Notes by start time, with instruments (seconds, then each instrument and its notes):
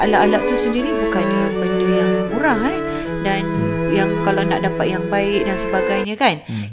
0.00 cello B3, viola D4 F#4, violin B4
0.38 viola G#4
0.76 cello A3, viola E4 A4, violin C#5
1.14 cello G3
1.50 cello F#3, viola F#4, violin D5
2.26 cello C#3, viola E4, violin E5
2.68 cello D3
3.04 cello E3, viola G#4, violin B4
5.31 cello A3, viola A4, violin C5
5.69 cello B3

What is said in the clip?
alat-alat tu sendiri bukannya benda yang murah eh dan hmm. yang kalau nak dapat yang baik dan sebagainya kan hmm.